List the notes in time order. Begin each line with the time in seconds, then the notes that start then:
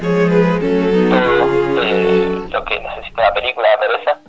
0.00 F3 G#3 G#4 C#5
0.29 B4
0.60 F#3 A3 C#4 A4
0.92 B3 D#4
1.22 C#3 C#4 F4 G#4
1.80 F#3 F#4 A4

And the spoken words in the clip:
todo eh, lo que necesita la película, me parece.